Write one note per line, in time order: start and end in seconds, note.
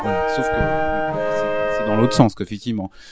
0.00 0.55 D#4
0.00 1.13 A#4
0.00 1.12 G5
0.06 2.20 D#4
0.61 1.11 D#3
1.11 2.20 G#3
1.11 2.20 C5
1.11 2.20 D#5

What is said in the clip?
Voilà, sauf que ben, c'est c'est dans l'autre sens qu'effectivement.